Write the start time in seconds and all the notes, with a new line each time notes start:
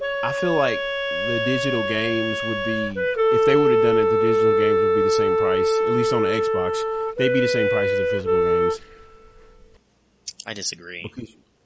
0.00 C#5
2.95 B4
3.16 A4
7.15 B4
8.23 A4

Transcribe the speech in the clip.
I feel like the digital games would be, if they would have done it, the digital games would be the same price, at least on the Xbox. They'd be the same price as the physical games. I disagree.